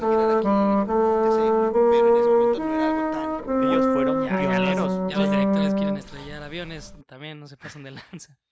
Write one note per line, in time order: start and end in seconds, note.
0.00 0.42 A3
0.42 0.85 G3
0.86 1.72 A3
1.72 2.56 A#3
2.56 3.42 D#4
3.46 4.29 C4
4.29 5.13 F#3
5.13 5.98 G3